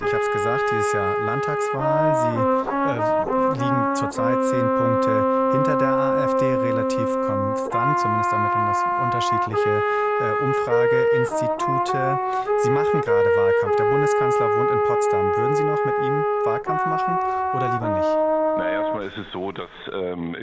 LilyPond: \new Staff \with { instrumentName = "trombone" } { \time 4/4 \tempo 4 = 101 gis'2. dis'4 | c'8 cis'8 dis'8 c'8 cis'4 c'4~ | c'1~ | c'4 f'2. |
gis'2 ais'4 dis'8 f'8 | fis'4 gis'4 ais'4 gis'4~ | gis'1 | fis'2 dis'2 | }